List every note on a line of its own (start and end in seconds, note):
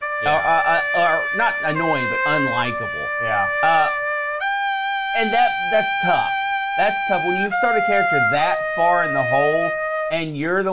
0.01 1.75 D5
1.75 2.63 C5
2.64 4.40 D5
4.40 7.48 G5
7.50 8.38 F5
8.38 10.13 D#5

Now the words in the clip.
Yeah. or, uh, uh, or not annoying, but unlikable. yeah. Uh, and that that's tough. That's tough when you start a character that far in the hole and you're the